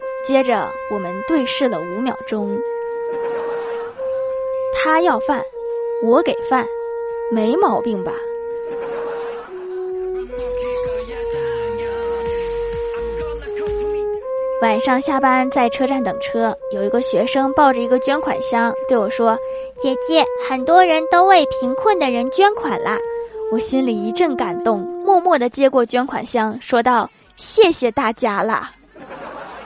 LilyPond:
\new Staff \with { instrumentName = "horn" } { \time 4/4 \tempo 4 = 76 c''2. ais'4~ | ais'4 c''2 ais'4~ | ais'1 | fis'4 b'4 ais'2~ |
ais'4 gis'4 c''4 cis''4~ | cis''4 c''2.~ | c''4 b'4 c''2~ | c''8 ais'4 a'8 f'2 | }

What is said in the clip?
接着我们对视了五秒钟，他要饭。我给饭，没毛病吧？晚上下班在车站等车，有一个学生抱着一个捐款箱对我说：“姐姐，很多人都为贫困的人捐款啦。”我心里一阵感动，默默的接过捐款箱，说道：“谢谢大家啦！”